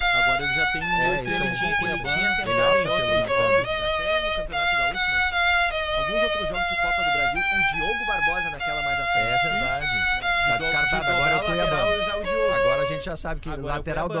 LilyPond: \new Staff \with { instrumentName = "violin" } { \time 4/4 \tempo 4 = 147 f''4 fis''4 a''4 gis''4~ | gis''4 fis''4 cis''4 dis''4 | cis''4 dis''2 f''4 | fis''4 f''4 dis''2 |
f''2 g''4 gis''4~ | gis''4 f''2. | fis''4 f''4 fis''4 f''4 | dis''2 cis''2 | }